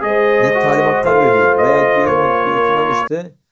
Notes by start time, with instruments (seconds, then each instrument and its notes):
0.00 tuba G#3, trombone G#4, horn C5, trumpet D#5
0.53 trombone F#4
1.04 tuba A3, trombone F4, trumpet F5
1.57 trumpet D#5
2.06 tuba A#3, trumpet C#5
2.53 horn A#4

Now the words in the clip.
net talimatlar veriyor veya diyor diyor ki ben işte